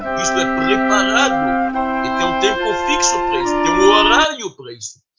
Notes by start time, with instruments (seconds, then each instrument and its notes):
0.00 bassoon C4, clarinet C4, oboe G4, flute E5
1.28 flute F5
1.72 bassoon E4, oboe C5, flute G5
2.55 clarinet F4, bassoon F4, flute A5
3.39 bassoon D4, oboe D5, flute A#5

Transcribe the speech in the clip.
Isto é preparado, e tem um tempo fixo para isso, tem um horário para isso.